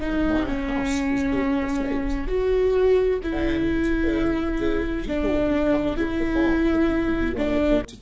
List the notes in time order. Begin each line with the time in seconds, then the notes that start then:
0.00 D#4
0.46 C#4
2.27 F#4
3.22 E4
5.07 D4
5.96 E4
7.37 D4